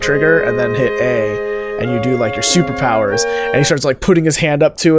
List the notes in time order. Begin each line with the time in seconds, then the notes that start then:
0.00 G#3 G#4 C5 D#5
1.83 C#4 C#5 F5
2.49 C4
3.08 A#3 A#4 G5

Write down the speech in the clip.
trigger and then hit A, and you do like your superpowers, and he starts like putting his hand up to